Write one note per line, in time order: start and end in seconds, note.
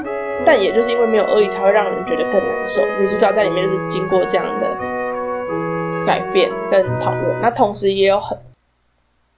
0.00 0.34 C#4
0.00 0.67 G#4
0.00 1.35 C#5
0.00 2.06 E5
0.38 0.72 B3
0.67 1.37 A#3
0.67 2.71 F#4
1.35 2.05 F#3
1.35 2.04 A#4
2.05 2.39 B3
2.05 4.10 B4
2.05 3.42 D#5
2.40 2.73 A#3
2.73 3.07 G#3
2.73 4.09 G#4
3.09 3.40 F#3
3.40 4.08 E3
3.40 4.78 C#5
4.09 4.79 F#3
4.09 5.46 F#4
4.09 4.77 A#4
4.77 5.47 B3
4.77 6.14 B4
4.77 5.12 D#5
5.14 6.81 C#5
5.47 6.15 E3
5.47 6.13 G#4
6.13 6.83 F#3
6.13 6.47 F#4
6.13 6.82 A#4
6.49 6.83 E4
6.81 7.54 B2
6.81 7.51 D#4
6.81 7.50 F#4
6.81 7.49 B4